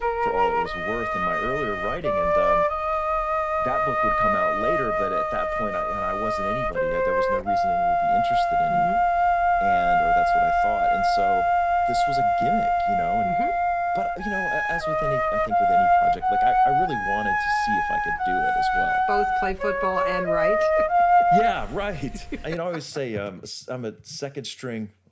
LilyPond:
\new Staff \with { instrumentName = "flute" } { \time 4/4 \tempo 4 = 89 ais'4 dis''2 d''4 | dis''1~ | dis''2 c''4 f''4~ | f''1~ |
f''1~ | f''4 gis''4 dis''4 f''4 | fis''4 gis''2 fis''4~ | fis''4 cis''4 dis''4 f''4 | }